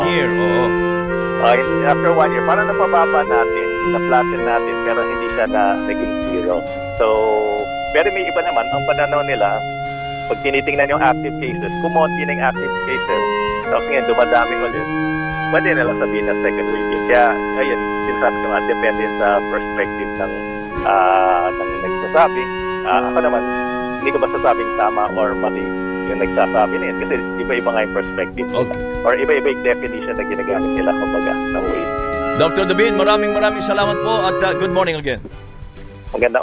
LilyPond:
<<
  \new Staff \with { instrumentName = "violin" } { \time 4/4 \tempo 4 = 55 c''1 | cis''4 dis''4 f''2~ | f''2~ f''8 gis''4 ais''8~ | ais''8 f''4 g''4 gis''4.~ |
gis''1 | ais''4 gis''4. fis''4.~ | fis''1 | gis''4 e''4 dis''4 cis''4 | }
  \new Staff \with { instrumentName = "trumpet" } { \time 4/4 a'4 ais'4 a'8 ais'8 c''4 | ais'4 gis'2.~ | gis'2.~ gis'8 ais'8 | c''8 cis''2 c''4.~ |
c''2. cis''4~ | cis''4 dis''4 cis''4 ais'4~ | ais'2 b'4. a'8 | gis'1 | }
  \new Staff \with { instrumentName = "clarinet" } { \time 4/4 f'4 g'2 f'4~ | f'4 dis'4 cis'2~ | cis'1~ | cis'4 dis'16 f'16 dis'2~ dis'8~ |
dis'2. f'4 | fis'2 f'4 cis'4~ | cis'2 dis'2~ | dis'4. cis'4 c'8 f'4 | }
  \new Staff \with { instrumentName = "tuba" } { \time 4/4 f4. e8 f8 g8 a8 f8 | ais4 c'4 cis'2 | cis2 dis8 f4 fis8 | gis8 ais4 dis4 gis4.~ |
gis2. cis'4 | fis4 b4 cis'4 fis4~ | fis2 b2 | c'4 cis'4 gis4 cis4 | }
>>